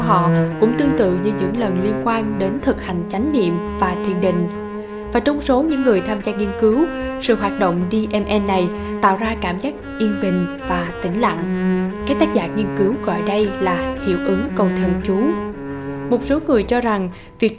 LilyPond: \new Staff \with { instrumentName = "cello" } { \time 4/4 \tempo 4 = 116 e4 dis4 cis4 c4 | cis4 gis2.~ | gis2. cis'8 c'8 | ais4 c'4 cis'4 gis4~ |
gis2. cis'4~ | cis'8 c'8 ais8 gis8 fis4 gis4 | cis4 gis4 c'4 cis'4 | fis4 gis4 cis2 | }